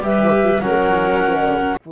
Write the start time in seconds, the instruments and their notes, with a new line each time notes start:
0.00 double bass G3, viola G4, clarinet B4, flute E5
0.60 double bass F#3, viola C#4, clarinet A#4, flute F#5